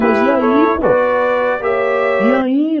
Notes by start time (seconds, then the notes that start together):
0.00 E4 G4 B4
0.39 A4 C#5
0.78 B3 F#4 B4 D5
1.60 A#3 G4 C#5 E5